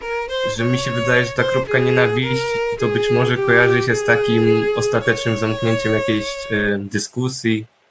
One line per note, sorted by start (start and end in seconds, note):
0.01 0.28 A#4
0.28 0.56 C5
0.57 1.37 C#5
1.37 1.65 C5
1.67 2.22 G#4
2.22 2.77 A#4
2.78 3.33 G#4
3.35 3.89 G4
3.89 5.01 G#4
5.01 6.67 C#5